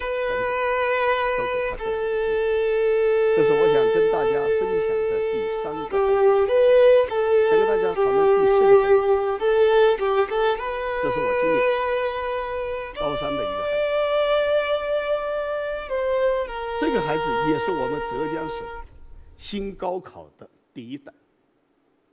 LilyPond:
\new Staff \with { instrumentName = "violin" } { \time 4/4 \tempo 4 = 102 b'2. a'4~ | a'1~ | a'2 g'4 b'4 | a'4. g'2~ g'8 |
a'4 g'8 a'8 b'2~ | b'2 d''2~ | d''2. c''4 | ais'1 | }